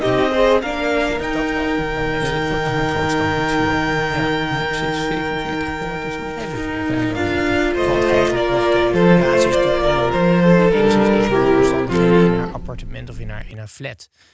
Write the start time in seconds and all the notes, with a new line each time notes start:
0.00 C4 D#4 G4 D#5
0.31 G#4 C5
0.61 A#3 D4 A#4 F5
1.18 D#4 G5
1.78 D#3
6.55 D#4
7.14 D4 F4 F5
7.73 A3 C5 D#5
8.30 A#3 A#4 D5
8.93 F3 A4 C5
9.20 A3 C5
9.51 A#3 D5
9.84 A#4
10.11 F3 C5
10.42 A4
10.53 D#4
10.70 G3 D4 A#4
11.29 C3 E4 G4
11.87 F3 C4 F4 A4